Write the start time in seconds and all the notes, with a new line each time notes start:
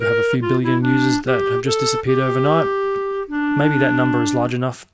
0.00 A#4
0.39 F4
0.62 E4
0.81 D4
1.24 G4
1.63 A4
2.05 G4
3.28 D4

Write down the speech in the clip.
have a few billion users that have just disappeared overnight, maybe that number is large enough